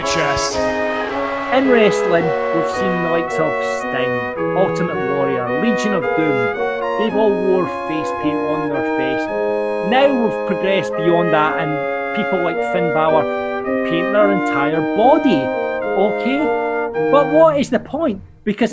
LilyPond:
<<
  \new Staff \with { instrumentName = "trumpet" } { \time 4/4 \tempo 4 = 110 cis''4 dis''4 e''2~ | e''4 dis''4 e''4 dis''4 | cis''2 dis''4 f''4 | fis''8 ais''8 gis''2. |
g''4 gis''2. | dis''4 f''2. | g''4 dis''4 f''4 g''4~ | g''4 f''2 g''4 | }
  \new Staff \with { instrumentName = "horn" } { \time 4/4 gis'2~ gis'8 cis''8 b'4 | cis''4 b'4 cis''4 b'4~ | b'4 ais'4 b'2 | cis''4 gis'4 cis''8 b'8 ais'4~ |
ais'4 c''2.~ | c''4 cis''2 d''4~ | d''4 c''4 ais'2 | c''2 ais'2 | }
  \new Staff \with { instrumentName = "trombone" } { \time 4/4 e'4 dis'4 cis'4 gis'4 | fis'1 | gis'4 fis'2 gis'4 | fis'8 f'8 dis'4 f'2 |
dis'1 | gis'2. ais'4 | g'2 f'4 dis'4~ | dis'2 d'4 ais4 | }
  \new Staff \with { instrumentName = "tuba" } { \time 4/4 cis'4 c'4 cis'4 gis4 | ais4 b4 ais4 b4 | e4 fis4 b4 ais8 gis8 | ais4 c'4 cis'4 d'4 |
dis'4 gis2.~ | gis4 cis'2 ais4 | b4 c'4 d'4 dis'8 d'8 | c'8 ais8 gis4 ais4 dis4 | }
>>